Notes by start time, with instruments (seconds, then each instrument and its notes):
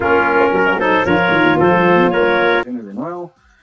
0.00 tuba A#3, saxophone C#4, trumpet F4, clarinet A#4
0.51 tuba F#3, trumpet A#4
0.79 saxophone D#4, trumpet A4, clarinet C5
1.05 tuba F3, saxophone F4, trumpet A#4, clarinet C#5
1.31 tuba D#3
1.59 tuba F3, trumpet A4, clarinet C5
2.10 tuba A#3, trumpet A#4, clarinet C#5